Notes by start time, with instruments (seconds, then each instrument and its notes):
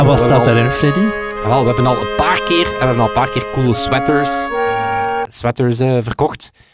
0.00 bassoon D#3, clarinet G#4, oboe C#5, flute F5
0.40 bassoon C#3
0.76 bassoon G#3, flute D#5
1.35 oboe C5
3.70 bassoon C#4, oboe C#5, flute F5
4.49 bassoon A#3, clarinet A#4, flute G5